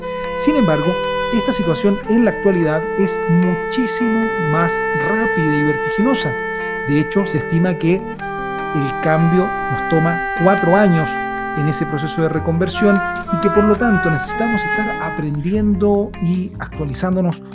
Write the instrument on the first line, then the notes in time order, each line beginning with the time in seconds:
oboe
0.00 B4
2.05 A4
8.19 G4
12.72 F4
13.26 E4
13.78 F#4
14.27 G#4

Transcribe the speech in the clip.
Sin embargo, esta situación en la actualidad es muchísimo más rápida y vertiginosa. De hecho, se estima que el cambio nos toma cuatro años en ese proceso de reconversión y que por lo tanto necesitamos estar aprendiendo y actualizándonos